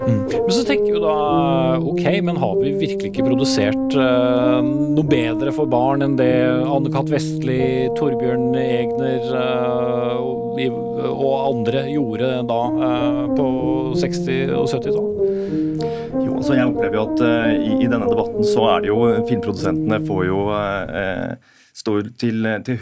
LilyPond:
\new Staff \with { instrumentName = "tuba" } { \time 4/4 \tempo 4 = 95 c'8 ais8 gis4 e4 f4 | g4 c'2 d'4 | dis'2 dis2 | ais1~ |
ais1 | dis'8 d'8 c'8 dis8 f4 ais8 gis8 | g8 dis8 ais8 c'8 d'8 ais8 dis'8 d'8 | c'8 ais8 gis4 ais4 dis4 | }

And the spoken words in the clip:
Mm. Men så tenker jo da ok, men har vi virkelig ikke produsert uh, noe bedre for barn enn det Anne-Kat. Vestli, Torbjørn Egner uh, og andre gjorde da uh, på 60- og 70-tallet? Jo, altså jeg opplever jo at i, i, denne debatten så er det jo Filmprodusentene får jo eh, står til, til